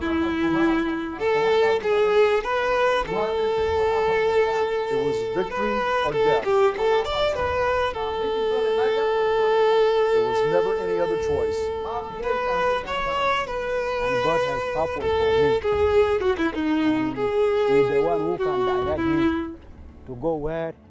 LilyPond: \new Staff \with { instrumentName = "violin" } { \time 4/4 \tempo 4 = 98 e'2 a'4 gis'4 | b'4 a'2.~ | a'4 b'4 a'8 g'8 a'8 d''8 | b'4 a'2.~ |
a'1 | b'4 cis''4 b'2~ | b'8 a'4 gis'4 fis'16 e'16 dis'4 | gis'2 fis'4 e'4 | }